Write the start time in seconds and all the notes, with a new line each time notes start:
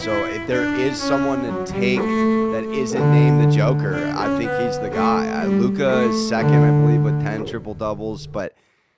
0.00 E4
0.51 D4
0.99 C#4
1.48 F#3
1.72 G3
1.99 A3
2.99 D3
3.93 D4
4.20 C#4
4.43 B3
4.94 A3
5.39 G3
5.91 A3
6.41 D3